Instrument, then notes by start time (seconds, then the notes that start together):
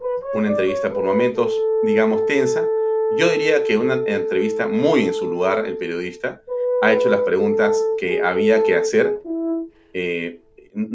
horn
0.00 B4
0.22 C#5
0.46 D5
0.67 C#5
0.91 B4
1.35 A4
6.47 B4
7.35 A4
8.07 G#4
8.29 A4
8.96 G#4
9.24 E4